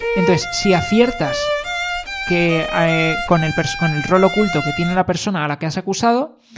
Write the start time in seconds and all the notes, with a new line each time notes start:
0.00 A#4
0.40 F5
1.23 D5
1.63 F5
2.06 G5
2.48 D#5
2.87 F5
3.31 G5
4.13 F5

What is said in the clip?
Entonces, si aciertas que eh, con, el rol oculto que tiene la persona a la que has acusado,